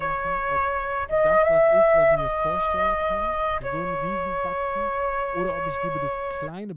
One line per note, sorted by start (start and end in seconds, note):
0.00 1.08 C#5
1.08 1.44 D#5
1.44 2.16 E5
2.16 3.60 D#5
3.62 6.50 C#5